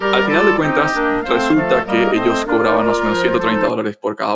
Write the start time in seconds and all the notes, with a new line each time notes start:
0.00 G3 G4 A#4 D5
0.29 F4 A4
0.60 C4 D#4 G4 D#5
0.93 A#3 D4
1.21 C4 C5 F5
1.28 A3
1.53 F3 A3 A4
1.84 G3 A#3 A#4 D#5
2.14 A3 C4 C5
2.44 A#3 D4 F4 D5
2.64 D#4
2.78 F4 A#4
3.10 F3 C5
3.39 D#4 A4